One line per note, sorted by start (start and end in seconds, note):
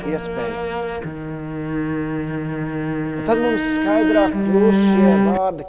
0.00 1.02 A#3
1.04 3.30 D#3
3.30 4.32 D#4
4.32 5.33 G3